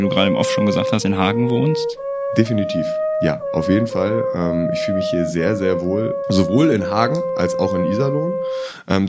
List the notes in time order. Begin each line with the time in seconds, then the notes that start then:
0.00 C5
1.00 A#4
1.96 C#5
2.45 D#5
3.40 C#5
3.89 C5
4.38 D#5
5.36 C#5
5.60 C5
5.84 C#5
6.78 C5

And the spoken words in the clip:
du gerade im Off schon gesagt hast, in Hagen wohnst? Definitiv. Ja, auf jeden Fall. Ähm, ich fühle mich hier sehr, sehr wohl, sowohl in Hagen als auch in Iserlohn. Ähm,